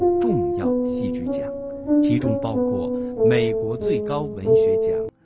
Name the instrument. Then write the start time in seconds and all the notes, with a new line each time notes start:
tuba
0.00 F4
0.62 B3
1.26 C#4
1.87 D4
2.22 C#4
2.53 B3
3.17 A3
3.80 G#3
4.44 A3